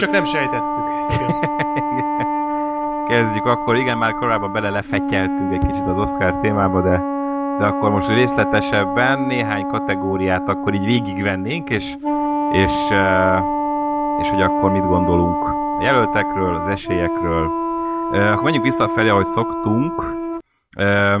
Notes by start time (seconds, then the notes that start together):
0.00 D4
4.81 C#4
11.98 D4
16.80 E4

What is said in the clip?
csak nem sejtettük. Igen. Kezdjük akkor, igen, már korábban bele lefetyeltünk egy kicsit az Oscar témába, de, de akkor most részletesebben néhány kategóriát akkor így végigvennénk, és, és, eh, és hogy akkor mit gondolunk a jelöltekről, az esélyekről. Eh, Akkor menjünk visszafelé, ahogy szoktunk.